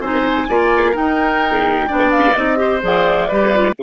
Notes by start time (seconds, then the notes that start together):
0.00 C4 D#4 C5 G#5
0.48 A#3 F4 D5
0.91 D#4 A#4 G5
1.87 B3 D4 D5
2.11 F5
2.33 C4 D#4 D#5
2.56 G4 C5
2.81 F3 G#4 D5
3.28 G3 G4 B4
3.54 F4